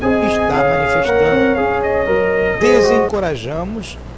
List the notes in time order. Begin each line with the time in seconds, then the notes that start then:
0.00 C4 G#4 D#5 G#5
0.53 C#4 C#5 F5
1.04 A#3 A#4 F#5
1.30 C4
1.54 C#4 G#4 F5
1.82 D#5
2.06 F#3 A#4
2.59 G#3 G#4 C5
2.83 F#4